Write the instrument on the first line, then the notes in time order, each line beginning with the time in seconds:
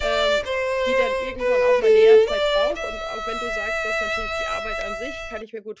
violin
0.00 D5
0.44 C5
1.39 B4
1.82 A4
2.27 D5
2.75 E5